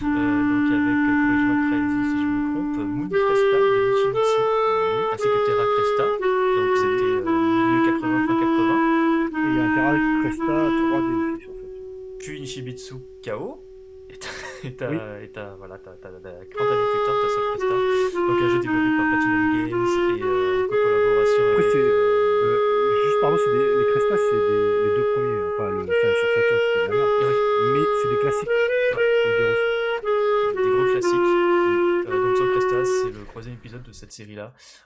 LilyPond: \new Staff \with { instrumentName = "clarinet" } { \time 4/4 \tempo 4 = 58 d'2. g'4 | a'4 gis'4 fis'4 e'8. dis'16 | e'4 dis'4 e'4 fis'4~ | fis'1 |
gis'4 fis'8 f'8 dis'4 f'8 fis'8 | gis'1~ | gis'4 ais'4 gis'4. ais'16 b'16 | ais'4 gis'8 fis'8 f'4 fis'4 | }